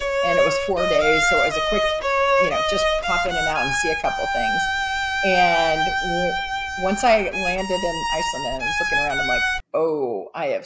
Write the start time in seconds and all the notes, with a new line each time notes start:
0.00 C#5
0.77 D#5
1.00 F5
1.50 D#5
2.02 C#5
2.50 D#5
3.02 F5
3.30 F#5
3.54 G#5
4.04 G5
7.32 G#5
7.58 A#5
8.59 G#5
9.09 F#5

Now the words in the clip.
and it was four days, so it was a quick, you know, just pop in and out and see a couple things. And w- once I landed in Iceland and I was looking around, I'm like, oh, I have